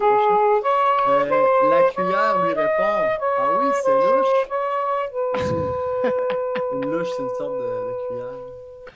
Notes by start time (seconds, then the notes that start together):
0.00 G#4
0.61 C#5
1.29 C5
1.94 C#5
2.55 D#5
3.18 C#5
3.82 C5
4.47 C#5
5.09 B4